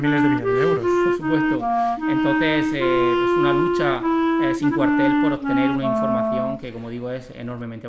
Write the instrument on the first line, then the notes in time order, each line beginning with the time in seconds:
clarinet
0.00 D4
0.41 G4
0.79 F4
1.18 D#4
1.57 A#3
1.97 D#4
2.77 F4
3.99 E4
4.59 D4
4.70 E4
4.77 D4
5.40 C#4
5.79 A3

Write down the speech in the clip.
miles de millones de euros. Por supuesto. Entonces, eh, es una lucha eh, sin cuartel por obtener una información que, como digo, es enormemente